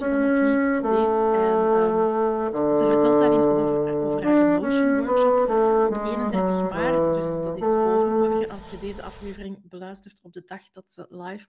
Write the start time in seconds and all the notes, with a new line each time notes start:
0.00 C#4
0.82 A3
2.52 D3
4.22 D4
4.61 C#4
5.06 B3
5.47 A3
5.90 G#3
6.31 F#3
6.73 E3
7.60 A3